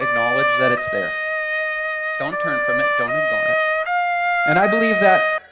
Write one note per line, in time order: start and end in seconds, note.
0.00 0.76 D5
0.76 2.30 D#5
2.31 3.08 D5
3.08 3.85 D#5
3.85 4.62 F5
4.62 5.38 D#5